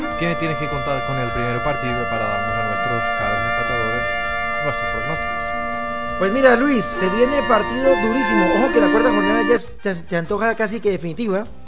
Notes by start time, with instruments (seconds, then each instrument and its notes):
0.00 tuba A#3, cello A#4, trumpet D5, violin F5
6.95 cello F4, violin A#5
7.82 tuba F4, trumpet C5, violin A5
8.30 tuba E4
8.68 tuba D4, trumpet D5, violin A#5